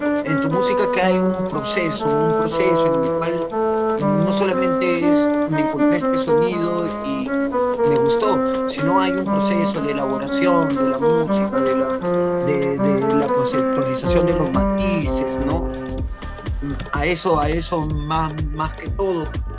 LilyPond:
\new Staff \with { instrumentName = "bassoon" } { \time 4/4 \tempo 4 = 120 d'8 cis'8 b4 fis4 gis4 | a4 e2 a4 | g4 c'4 d'4 dis'8 d'8 | c'8 ais8 gis4. cis'8 b8 ais8~ |
ais8 c'4 cis'4 g4 gis8~ | gis8 cis'4 c'8 ais8 g8 c'4 | f4. g8 a8 b8 c'4 | f4 g4 c2 | }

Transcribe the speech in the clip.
en tu música que hay un proceso, un proceso en el cual no solamente es me encontré este sonido y, me gustó, sino hay un proceso de elaboración de la música, de la, de, la conceptualización de los matices, ¿no? A eso, a eso más, más que todo